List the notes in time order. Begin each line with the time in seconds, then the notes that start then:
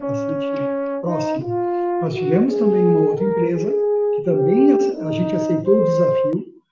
0.00 C#4
1.05 D#4
1.40 F4
2.11 F#4
2.46 G#4
3.17 A#4
3.54 G#4
4.23 G4
4.93 D#4
5.64 C5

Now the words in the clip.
bastante próximo nós tivemos também uma outra empresa que também a gente aceitou o desafio